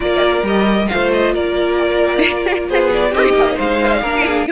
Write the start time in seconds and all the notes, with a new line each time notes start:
0.00 A#3 F4 A#4 D5
0.42 G3 G4 D#5
0.88 A3 F4 C5 F5
1.12 D#5
1.33 A#3 A#4 D5
2.68 B3 G#4 C5
2.93 D5
3.11 C4 D#4 G4 D#5
3.33 A#3
3.54 G#3 C5 F5
4.01 A#3 D4 A#4
4.26 G#4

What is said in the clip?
together. It's on camera. It's giving pop star. It's giving storytelling. So Low-key,